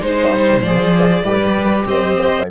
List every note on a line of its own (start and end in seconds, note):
0.00 0.30 G#3
0.00 0.62 D#4
0.00 1.22 C5
0.00 0.61 C5
0.30 0.61 G3
0.61 1.23 F3
0.61 1.24 G#4
0.61 1.83 D5
1.23 1.84 G3
1.23 2.43 G4
1.23 1.85 B4
1.85 2.43 C4
1.85 2.43 C5
1.85 2.43 D#5